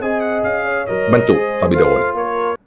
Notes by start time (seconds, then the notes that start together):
0.00 C4 G#4 D#5 G#5
0.20 F#5
0.43 C#4 F5
0.64 C#5
0.86 F#3 A#4 D#5
1.30 G#3 G#4 C5
1.72 A3 F4 F5
2.13 A#3 A#4 C#5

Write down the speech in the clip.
บรรจุตอร์ปิโดเนี่ย